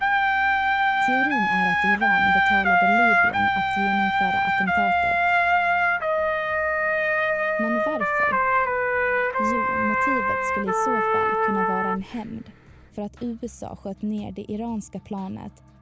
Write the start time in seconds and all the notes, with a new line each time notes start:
0.00 G5
1.29 G#5
2.00 G5
2.64 F5
3.33 G5
4.66 F5
6.01 D#5
7.99 D5
8.32 C5
8.65 B4
9.33 C5
10.66 A4